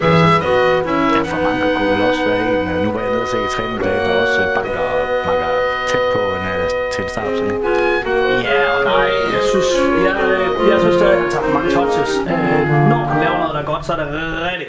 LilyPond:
<<
  \new Staff \with { instrumentName = "oboe" } { \time 4/4 \tempo 4 = 142 e''4 dis''4 e''4 fis''4~ | fis''2. dis''4~ | dis''4 fis''2 dis''4~ | dis''1~ |
dis''2 gis''4 fis''4 | f''4 dis''2 cis''4 | dis''2 cis''4 c''4 | ais'4 gis'2 g'4 | }
  \new Staff \with { instrumentName = "horn" } { \time 4/4 b'2~ b'8 ais'8 b'4~ | b'1~ | b'4 cis''2 b'4~ | b'1~ |
b'4 gis'2 ais'8 c''8 | cis''2 c''4. ais'8 | a'8 ais'8 c''4. ais'4 gis'8~ | gis'8 g'8 f'2 dis'4 | }
  \new Staff \with { instrumentName = "clarinet" } { \time 4/4 gis'4 fis'4 e'4 dis'4~ | dis'2. fis'4~ | fis'1~ | fis'1~ |
fis'2 f'4 fis'4 | gis'4 ais'4 gis'8 fis'8 f'4 | fis'4 f'2 dis'8 f'8 | ais8 dis'16 cis'16 c'4 ais2 | }
  \new Staff \with { instrumentName = "double bass" } { \time 4/4 e4 b4 cis'4 b4~ | b1~ | b4 ais2 b4~ | b1~ |
b4 c'4 b4 ais4 | gis4 fis4 gis4 cis'4 | c'8 ais8 a8 f8 ais4 c'8 cis'8 | dis'4 f8 dis8 d4 dis4 | }
>>